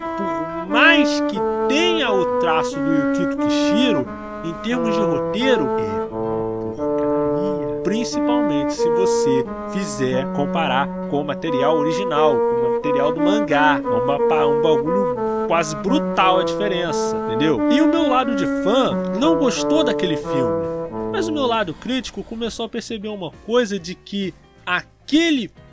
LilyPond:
\new Staff \with { instrumentName = "bassoon" } { \time 4/4 \tempo 4 = 89 e'4 d'4 a4 b4 | cis'4 d'4 gis4 e4 | a4 a,4 d2 | d'4 ais4 gis4 fis4~ |
fis4 b4 ais4 b8 d'8 | cis'8 b8 ais4 b8 a8 gis8 fis8 | e4 a4 d'4 cis'4 | fis8 e8 d4 e4 a,4 | }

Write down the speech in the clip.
por mais que tenha o traço do Yukito Kishiro, em termos de roteiro, é uma porcaria. Principalmente se você fizer comparar com o material original, com o material do mangá. É uma, um bagulho quase brutal a diferença, entendeu? E o meu lado de fã não gostou daquele filme. Mas o meu lado crítico começou a perceber uma coisa de que aquele